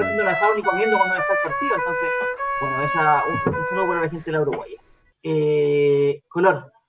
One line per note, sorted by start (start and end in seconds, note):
0.00 0.58 E5
0.63 1.17 F#5
1.17 1.46 D5
1.49 1.77 C#5
1.77 2.35 B4
2.37 3.51 C#5
3.51 4.10 B4